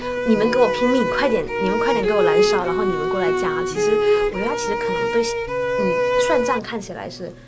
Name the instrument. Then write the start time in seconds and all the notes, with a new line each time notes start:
violin
0.00 B4
1.47 A#4
2.03 G#4
2.64 F#4
3.74 G#4
4.32 A#4
5.47 B4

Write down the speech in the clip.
你们给我拼命，快点，你们快点给我燃烧，然后你们过来加。其实我觉得他其实可能对你算账看起来是